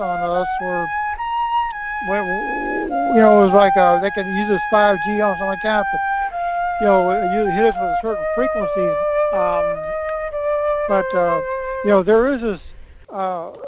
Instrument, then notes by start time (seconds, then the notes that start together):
flute
0.00 F5
0.32 F#5
0.58 G#5
1.17 A#5
1.71 G#5
2.89 F5
3.47 G5
4.02 G#5
5.72 G5
6.30 F5
7.44 G5
7.73 F5
8.06 D#5
8.61 D5
9.74 D#5
10.31 D5
10.88 C5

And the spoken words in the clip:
on us. Or well, you know, it was like uh, they can use this 5G or something like that, but you know, you hit us with a certain frequency. Um, but uh, you know, there is this uh,